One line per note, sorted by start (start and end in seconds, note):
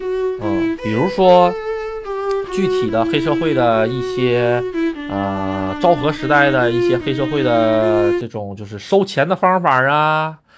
0.00 0.40 F#4
0.42 0.78 E4
0.78 1.19 B4
1.23 2.04 A4
2.04 2.45 G4
2.47 2.88 F#4
2.88 3.70 E4
3.71 4.73 F#4
4.73 4.94 E4
4.94 6.18 D4
6.18 6.59 D#4
6.59 7.00 F4
7.00 7.81 D#4
7.81 8.21 F4